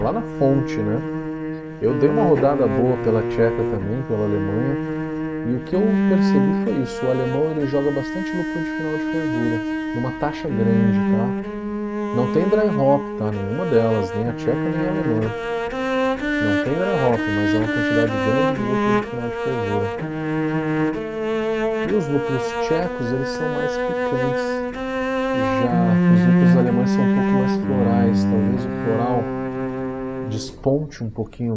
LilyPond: \new Staff \with { instrumentName = "cello" } { \time 4/4 \tempo 4 = 63 dis2 d8 c8 ais,4 | dis2 g4 ais4 | dis'2. g4 | gis2 ais4 dis4 |
ais8 c'8 d'8 ais8 dis'8 d'8 c'8 gis8 | ais4 dis4 a4 ais4 | b2 c'4 f4 | g4 g,4 c2 | }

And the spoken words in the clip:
lá na fonte, né? Eu dei uma rodada boa pela Tcheca também, pela Alemanha, e o que eu percebi foi isso. O alemão ele joga bastante lúpulo de final de fervura, numa taxa grande, tá? Não tem dry hop, tá? Nenhuma delas, nem a tcheca nem a alemã. Não tem dry hop, mas é uma quantidade grande de lúpulo de final de fervura. E os lúpulos tchecos, eles são mais picantes. Já os lúpulos alemães são um pouco mais florais, talvez o floral desponte um pouquinho